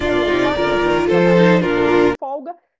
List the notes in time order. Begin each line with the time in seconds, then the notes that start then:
0.00 A#2 D4 F4 D5
0.27 C3 D#4
0.55 D3 F4 A#4
0.82 D#3
1.07 F3 A4 C5
1.35 D#4
1.61 A#2 D4 F4 A#4